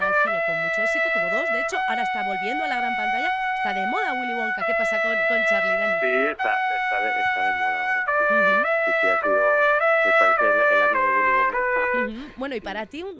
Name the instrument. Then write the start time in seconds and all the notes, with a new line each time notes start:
trumpet
0.00 D5
0.26 E5
1.72 F#5
4.60 E5
6.38 F#5
8.06 D5
8.64 E5
9.22 D5
9.80 E5
10.37 D5
10.94 C5
11.53 B4